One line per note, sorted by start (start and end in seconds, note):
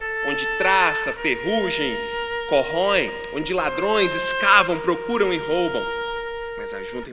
0.00 1.16 A4
1.16 3.51 A#4
3.56 4.71 C5
4.71 7.06 A#4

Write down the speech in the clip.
onde traça, ferrugem, corroem, onde ladrões escavam, procuram e roubam, mas ajuntem